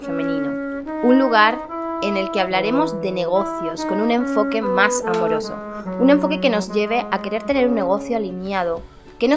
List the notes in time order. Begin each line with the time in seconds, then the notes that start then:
0.00 C#4
0.85 D#4
1.68 E4
2.50 E3
3.32 E4
3.77 D#4
4.17 C#4
4.60 B3
5.01 A3
5.42 G#3
5.84 F#3
6.67 G#3
7.52 C#3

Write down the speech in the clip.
Femenino, un lugar en el que hablaremos de negocios con un enfoque más amoroso, un enfoque que nos lleve a querer tener un negocio alineado que no